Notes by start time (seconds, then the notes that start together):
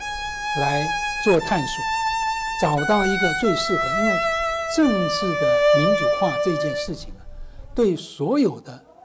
0.00 G#5
1.39 A5
2.77 F#5
3.43 E5
4.82 D5